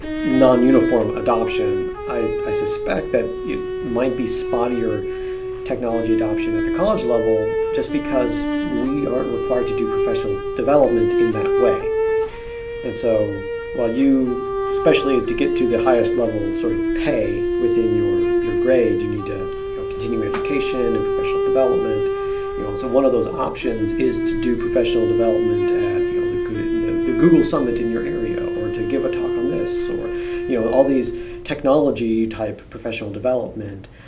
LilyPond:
\new Staff \with { instrumentName = "viola" } { \time 4/4 \tempo 4 = 61 dis'8 e'8 fis'4 gis'4 fis'4~ | fis'2 e'4 a'4 | d'4 g'2 f'8 g'8 | a'8 ais'2 g'4 f'8~ |
f'8 e'4 f'2 g'8~ | g'1 | e'4 f'2 e'4 | f'1 | }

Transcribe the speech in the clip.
non-uniform adoption, I, I suspect that it might be spottier technology adoption at the college level just because we aren't required to do professional development in that way. And so while you especially to get to the highest level sort of pay within your, your grade, you need to you know, continue education and professional development. You know, so one of those options is to do professional development at you know the, the, the Google Summit in your area, or to give a talk on this, or you know all these technology type professional development,